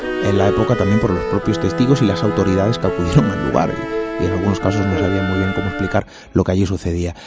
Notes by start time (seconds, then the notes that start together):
0.00 B3 D#4 F#4 D#5
0.34 A3 C#4
0.71 G#3 B3 B4
1.06 F#3 A4
1.40 E3 G#4 E5
2.83 A3 C#4 A4
3.17 B3 D4
3.54 C#4 E4
3.89 A3
4.59 D4 F5